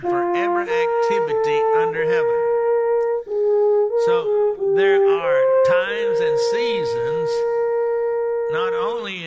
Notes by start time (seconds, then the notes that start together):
0.02 F4
0.66 A#4
1.28 A4
1.95 A#4
3.26 G#4
3.90 A#4
4.21 G#4
4.57 G4
5.20 C5
5.86 A#4